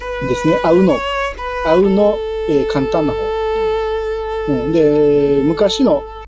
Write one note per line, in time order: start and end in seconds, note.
0.00 0.88 B4
0.88 1.34 C#5
1.37 1.83 B4
1.83 6.25 A4